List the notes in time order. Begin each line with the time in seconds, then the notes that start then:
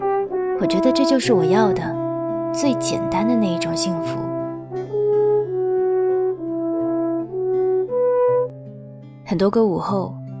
0.00 G4
0.30 F#4
0.60 E4
1.23 F#4
1.80 E4
4.70 F#4
4.89 G#4
5.45 F#4
6.37 E4
7.29 F#4
7.88 B4